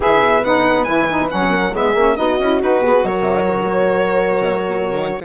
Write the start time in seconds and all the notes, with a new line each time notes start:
0.00 E4 G#4 B4 E5
0.44 B3 D#4 F#5
0.84 E3 E4 G#5
1.09 D#4
1.29 F#3 C#4 F#5
1.50 A#4
1.72 G#3 B3 G#4 E5
1.94 A#3 C#4
2.16 B3 D#4 F#4 D#5
2.39 C#4 E4
2.60 D#4 F#4 B4
2.81 B3 G#4
3.03 F#3 A#4 C#5